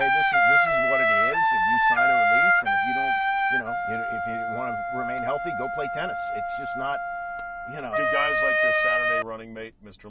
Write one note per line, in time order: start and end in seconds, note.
0.00 0.33 G5
0.33 0.66 F5
0.66 1.32 E5
1.32 1.96 A5
1.96 2.62 F5
2.65 3.64 G5
3.64 7.92 F5
7.92 9.22 D#5